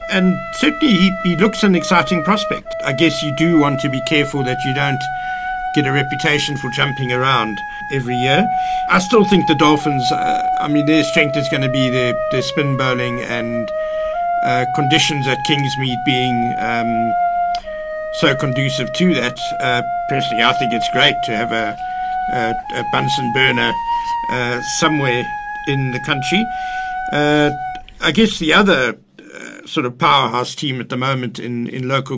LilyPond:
\new Staff \with { instrumentName = "flute" } { \time 4/4 \tempo 4 = 69 e''2 dis''4 e''4~ | e''4 fis''2~ fis''16 gis''8.~ | gis''4~ gis''16 fis''4 gis''4 fis''8.~ | fis''16 e''4 dis''4 cis''4 dis''8.~ |
dis''16 f''8 fis''8 gis''4 fis''4 f''8.~ | f''16 dis''2 f''4.~ f''16~ | f''4 fis''4 gis''4 ais''4 | gis''2 fis''2 | }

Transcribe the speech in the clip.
And certainly he, he looks an exciting prospect. I guess you do want to be careful that you don't get a reputation for jumping around every year. I still think the Dolphins, uh, I mean, their strength is going to be their, their spin bowling and uh, conditions at Kingsmead being um, so conducive to that. Uh, personally, I think it's great to have a, a, a Bunsen burner uh, somewhere in the country. Uh, I guess the other uh, sort of powerhouse team at the moment in, in local